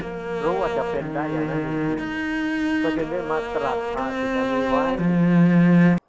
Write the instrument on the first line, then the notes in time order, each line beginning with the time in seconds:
cello
0.00 A#3
1.00 D#3
1.98 D#4
3.00 A#3
3.98 C4
4.98 F3